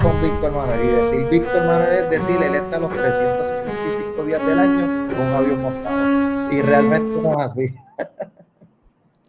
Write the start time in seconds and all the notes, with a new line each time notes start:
0.00 G#3
0.72 A#3
1.44 B3
2.19 F#3
2.95 B3
3.67 G#3
4.36 C#4
5.13 C4
5.85 C#4
6.58 A3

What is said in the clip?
con Víctor Manuel. Y decir Víctor Manuel es decir, él está los 365 días del año en un avión montado. Y realmente no es así.